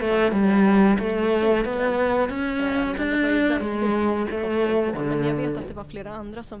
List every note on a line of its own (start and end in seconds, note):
0.00 0.31 A3
0.31 0.97 G3
0.99 1.65 A3
1.65 2.29 B3
2.29 2.95 C#4
2.97 3.60 D4
3.60 4.26 G#3
4.30 4.93 A3
4.93 5.59 D3